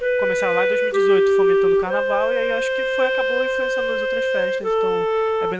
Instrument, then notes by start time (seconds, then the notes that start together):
clarinet
0.00 B4
0.92 G4
1.85 C5
4.62 A4